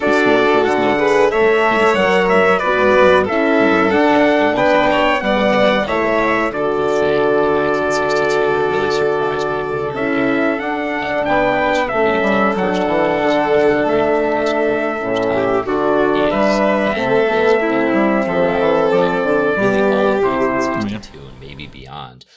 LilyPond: <<
  \new Staff \with { instrumentName = "trumpet" } { \time 4/4 \tempo 4 = 92 d''4 fis''4 e''4 fis''8 e''8 | d''4 e''4 fis''4 g''4 | fis''4 e''4 d''2~ | d''2.~ d''16 e''8.~ |
e''16 fis''4 g''4 e''4 fis''8.~ | fis''4~ fis''16 e''2~ e''8. | d''4 e''2.~ | e''4 d''2 c''4 | }
  \new Staff \with { instrumentName = "violin" } { \time 4/4 a'4. b'8 cis''2 | b'4 a'2 b'8 cis''8 | d''4 cis''4 a'2~ | a'1~ |
a'4~ a'16 b'4 a'4.~ a'16~ | a'2.~ a'8 g'8 | fis'4 b'4 a'4 e'4 | a'2 g'2 | }
  \new Staff \with { instrumentName = "horn" } { \time 4/4 fis'4. gis'8 a'4 ais'4 | fis'4 e'4 d'2 | b4 e'4 fis'2~ | fis'2.~ fis'16 e'8.~ |
e'16 d'2 cis'4 d'8.~ | d'2. cis'4 | d'2 c'8 b8 c'4~ | c'2 b4 e'4 | }
  \new Staff \with { instrumentName = "bassoon" } { \time 4/4 d'4 d4 a4 fis4 | b4 cis'4 d'4 b4 | g4 a4 d2~ | d2.~ d16 cis'8.~ |
cis'16 d'4 b4 a8 g8 fis8 e16~ | e16 d4 a4.~ a16 a,4 | d4 g4 a4. g8 | f8 e8 f8 d8 g4 c4 | }
>>